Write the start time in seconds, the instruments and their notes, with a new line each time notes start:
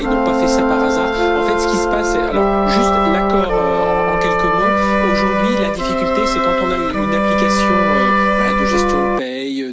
0.00 bassoon A3, saxophone C4, viola C5, oboe F5
1.14 saxophone F4
2.31 bassoon G3, saxophone G4, oboe E5
3.47 bassoon F3, saxophone A4, oboe D5
4.59 bassoon G3, saxophone G4, viola B4
5.77 bassoon C4, viola C5, oboe E5
6.93 bassoon G3, viola B4, oboe D5
8.66 saxophone F4